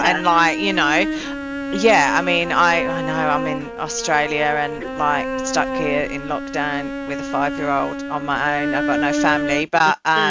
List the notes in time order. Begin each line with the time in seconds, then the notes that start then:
0.00 D#4
1.22 C#4
2.43 C4
3.61 A#3
4.83 C4
6.04 C#4
8.42 D4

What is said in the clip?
Yeah. And like, you know, yeah, I mean, I I know I'm in Australia and like stuck here in lockdown with a five year old on my own. I've got no family, but mm-hmm.